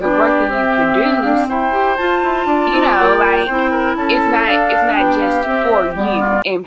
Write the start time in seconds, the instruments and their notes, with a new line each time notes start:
0.00 bassoon B3, clarinet D4, oboe G4, flute D5
0.48 bassoon C4, clarinet C4, flute E5
1.21 bassoon D4, flute F5
1.48 bassoon E4, oboe C5, flute G5
1.71 clarinet G4
1.96 clarinet F4, bassoon F4, flute A5
2.23 bassoon E4
2.45 bassoon D4, oboe D5
2.71 bassoon C4
2.96 bassoon A#3, flute G5
3.46 bassoon C4, clarinet E4, oboe C5
3.70 oboe A#4
3.95 bassoon C#4, oboe A4, flute A5
4.45 bassoon D4, clarinet D4, flute F5
4.92 bassoon B3, oboe G4, flute G5
5.19 flute F5
5.43 clarinet C4, bassoon C4, flute E5
5.95 bassoon G3, clarinet B3, flute D5
6.19 oboe F4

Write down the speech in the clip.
the work that you produce, you know, like, it's not, it's not just for you and